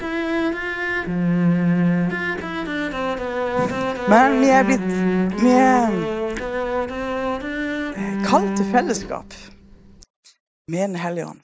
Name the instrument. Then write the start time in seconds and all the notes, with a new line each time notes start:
cello
0.00 E4
0.52 F4
1.06 F3
2.10 F4
2.41 E4
2.66 D4
2.92 C4
3.18 B3
3.69 C4
3.96 B3
4.20 A3
4.51 G3
4.78 F#3
5.32 G#3
5.83 A3
6.39 B3
6.88 C4
7.40 D4
7.95 G3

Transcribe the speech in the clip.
Men vi er blitt Vi er eh, kalt til fellesskap med Den hellige ånd.